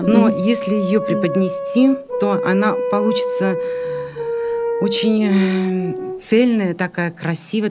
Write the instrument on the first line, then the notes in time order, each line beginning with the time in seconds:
horn
0.00 C#5
2.09 B4
4.15 A#4
5.19 F#4